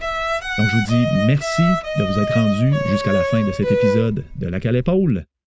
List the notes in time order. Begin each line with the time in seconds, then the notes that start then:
0.00 E5
0.41 F#5
0.88 D#5
1.40 E5
1.83 D#5
2.71 C#5
3.62 B4